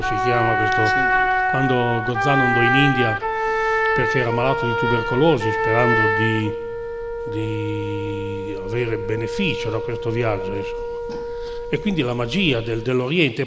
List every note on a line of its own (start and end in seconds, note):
0.00 2.13 F#4
2.13 3.20 G4
3.21 4.28 A4
4.28 5.35 A#4
5.39 6.42 A4
6.42 12.85 A#4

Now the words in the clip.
si chiama questo, sì. quando Gozzano andò in India perché era malato di tubercolosi, sperando di di avere beneficio da questo viaggio, insomma. E quindi la magia del, dell'Oriente.